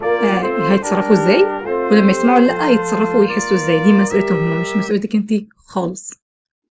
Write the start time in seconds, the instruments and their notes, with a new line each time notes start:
0.00 trombone A#3, tuba A#3, horn F4, trumpet D5
0.40 tuba A3, trombone C4, trumpet C5
0.80 tuba G3, trombone D4, horn G4, trumpet A#4
1.62 tuba A3, trombone C4, horn F4, trumpet C5
2.06 horn G4
2.45 tuba F3, trombone F4, horn A4
3.27 tuba A#3, horn A#4, trumpet D5
4.09 tuba G3, trombone G4, trumpet E5